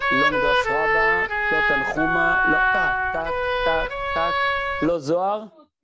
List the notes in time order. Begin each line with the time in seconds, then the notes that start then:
0.00 C#5
0.31 B4
0.64 A4
1.28 G#4
1.96 F#4
3.24 B4
3.89 C#5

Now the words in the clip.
לא מדרש רבה, לא תנחומה, לא, ככה, טק, טק, טק, לא זוהר,